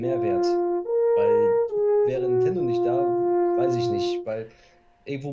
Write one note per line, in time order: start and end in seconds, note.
0.00 0.85 F4
0.85 1.69 A#4
1.69 2.12 G#4
2.14 2.55 F#4
2.55 4.26 F4